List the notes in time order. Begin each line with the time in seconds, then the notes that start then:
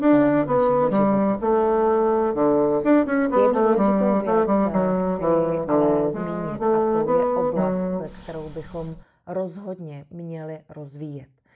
0.00 D4
0.46 B3
0.90 G3
1.41 A3
2.34 D3
2.83 D4
3.06 C#4
3.30 B3
3.52 A3
3.76 G3
4.26 A3
4.46 G3
4.72 F#3
5.19 E3
5.66 D3
6.12 G#3
6.59 A3
7.05 B3
7.55 F#3